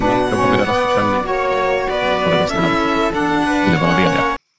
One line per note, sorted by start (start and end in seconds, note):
0.00 0.63 B2
0.00 0.30 D4
0.00 0.28 B4
0.00 1.25 F#5
0.32 0.64 C#4
0.32 0.63 C#5
0.64 1.22 B3
0.64 1.24 B3
0.64 1.26 D5
1.22 1.86 A#3
1.22 2.47 F#4
1.22 1.89 C#5
1.89 2.47 B3
1.89 2.48 B4
1.89 2.49 D5
2.47 3.09 C#4
2.47 3.11 E4
2.47 3.42 A4
2.47 3.11 E5
3.11 3.74 D4
3.11 3.76 D4
3.11 4.36 F#5
3.45 3.76 B4
3.76 4.36 A#3
3.76 4.36 C#4
3.76 4.36 C#5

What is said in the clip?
med att jobba med deras försäljning och eh, tio månader senare fick jag frågan om jag ville vara VD.